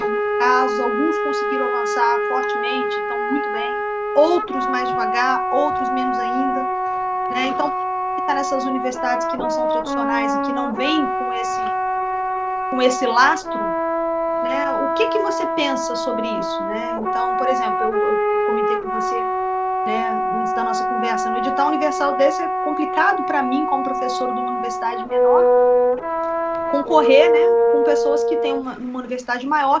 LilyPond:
\new Staff \with { instrumentName = "trombone" } { \time 4/4 \tempo 4 = 67 gis'1~ | gis'4 fis'2.~ | fis'2 e'8 dis'8 cis'4 | fis'2. e'4~ |
e'2. fis'4 | gis'4 fis'2.~ | fis'1 | b4 e'4 ais2 | }